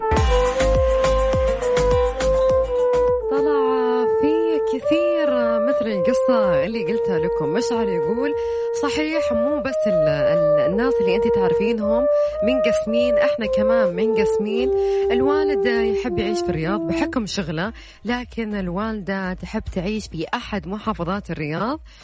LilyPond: \new Staff \with { instrumentName = "horn" } { \time 4/4 \tempo 4 = 112 a'8 b'8 c''2 b'4 | c''4 b'4 a'2~ | a'4 d''2 c''4~ | c''8 ais'2.~ ais'8~ |
ais'4 d''4 dis''4 d''4 | ais'2 d''4 dis''4 | d''4 c''4 a'4 g'4~ | g'2 f'4 e'4 | }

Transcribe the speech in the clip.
طلع في كثير مثل القصة اللي قلتها لكم. مشعر يقول صحيح مو بس ال ال الناس اللي أنت تعرفينهم منقسمين إحنا كمان منقسمين الوالد يحب يعيش في الرياض بحكم شغله لكن الوالدة تحب تعيش في أحد محافظات الرياض.